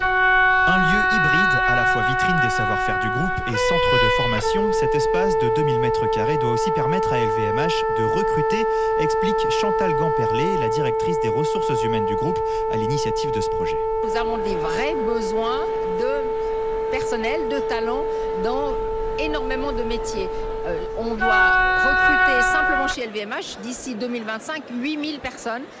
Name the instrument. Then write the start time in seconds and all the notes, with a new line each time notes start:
oboe
0.00 F#4
3.53 B4
4.42 A4
21.18 F#4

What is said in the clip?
Un lieu hybride, à la fois vitrine des savoir-faire du groupe et centre de formation, cet espace de 2000 mètres carrés doit aussi permettre à LVMH de recruter, explique Chantal Gamperlé, la directrice des ressources humaines du groupe, à l'initiative de ce projet. Nous avons des vrais besoins de personnel, de talent dans énormément de métiers. Euh, on doit recruter simplement chez LVMH d'ici 2025 8000 personnes